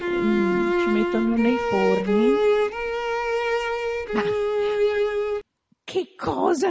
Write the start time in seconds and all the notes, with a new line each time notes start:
0.00 F4
1.37 A#4
2.06 G#4
2.71 A#4
4.07 G#4